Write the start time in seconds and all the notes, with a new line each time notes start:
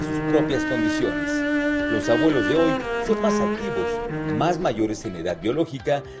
0.00 D#3
0.52 D#4
1.02 D4
2.03 D#4
2.32 D4
2.55 C4
2.80 A#3
3.07 G#3
3.58 A#3
4.09 D#3